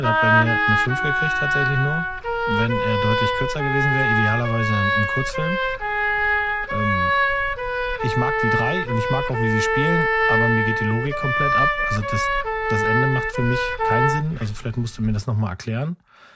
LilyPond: \new Staff \with { instrumentName = "oboe" } { \time 4/4 \tempo 4 = 135 dis'4 gis'4 fis'2~ | fis'4 ais'4 b'2 | gis'2 cis''2 | c''4 gis'2 cis''4~ |
cis''4 b'4 a'2 | b'4 a'2.~ | a'4 d''2 cis''4 | a'2 b'4 a'4 | }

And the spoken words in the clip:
Der hat bei mir eine 5 gekriegt, tatsächlich nur. Wenn er deutlich kürzer gewesen wäre, idealerweise ein Kurzfilm. Ähm, ich mag die drei und ich mag auch, wie sie spielen, aber mir geht die Logik komplett ab. Also das, das Ende macht für mich keinen Sinn. Also vielleicht musst du mir das nochmal erklären